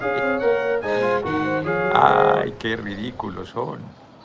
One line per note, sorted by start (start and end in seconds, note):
0.00 0.21 C#4
0.00 0.41 G#4
0.00 0.82 C#5
0.00 0.39 F5
0.21 0.42 C4
0.39 0.83 A#3
0.39 0.81 A#4
0.39 0.80 F#5
0.80 1.24 G#3
0.80 1.01 D#4
0.80 1.23 C5
0.80 1.21 G#5
1.01 1.21 F4
1.22 1.64 D#3
1.22 1.63 F#4
1.22 1.43 A#4
1.22 1.65 F#5
1.43 1.63 C5
1.63 1.82 F3
1.63 2.35 G#4
1.63 2.04 C#5
1.63 2.06 F5
1.82 2.03 F#3
2.05 2.48 G#3
2.05 2.46 C5
2.05 2.48 D#5
2.36 2.46 F#4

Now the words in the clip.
Ay, qué ridículos son.